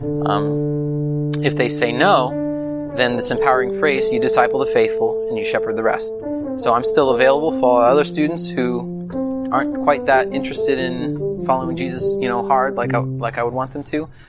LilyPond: \new Staff \with { instrumentName = "tuba" } { \time 4/4 \tempo 4 = 145 d1~ | d4. d'4. cis'8 b8 | a8 g4 a2~ a8~ | a2. d'8 c'8 |
ais8 a8 ais4 c'4 f4~ | f2 c'4 d'8 c'8 | b8 g8 c'8 a8 f8 d8 g8 f8 | e8 f8 g2 c4 | }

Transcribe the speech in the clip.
Um, if they say no, then this empowering phrase, you disciple the faithful and you shepherd the rest. So I'm still available for other students who aren't quite that interested in following Jesus, you know, hard like I, like I would want them to.